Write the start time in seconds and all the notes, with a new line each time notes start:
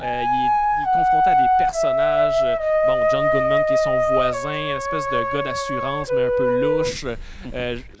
0.00 G#5
0.83 F#5
1.72 E5
2.58 D#5
4.32 C#5
6.07 B4